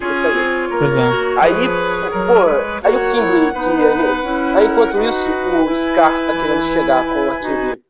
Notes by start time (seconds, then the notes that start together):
0.00 C#4 F4 G#4 C#5
0.33 C4
0.70 A#3 A#4
1.07 F#4
1.39 F3 G#4 B4
2.11 F#3 A#4
2.45 G#3 B4
2.81 A#3 F#4 C#5 F#5
3.16 E4
3.53 B3 D#4 B4
4.22 C#4 E4
4.58 A#4
4.94 D#4 F#4 B4
5.64 E4 G#5
6.33 E3
7.06 E4
7.41 D#4 F#4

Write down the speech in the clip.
ter saído. Pois é. Aí, pô, aí o Kimble, que a gente... Aí, enquanto isso, o Scar tá querendo chegar com aquele.